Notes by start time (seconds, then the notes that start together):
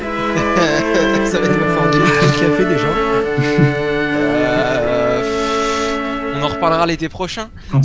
0.00 G#3 E4 B4 E5
0.35 D5
0.65 A3 A4 C5
0.98 G3
1.31 F#3 D4 D5
1.65 E3
1.95 D3
2.58 A3 E5
2.93 C#4
3.22 D3 D4 F#5
4.85 A3 C#4 E5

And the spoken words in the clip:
ça va être... Il va falloir des litres de café déjà. euh on en reparlera l'été prochain.